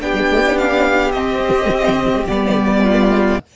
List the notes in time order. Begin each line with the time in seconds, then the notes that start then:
0.00 B3 D4 G4 G5
0.57 F5
1.11 C4 D#5
2.27 G3 B3 D5
2.82 F4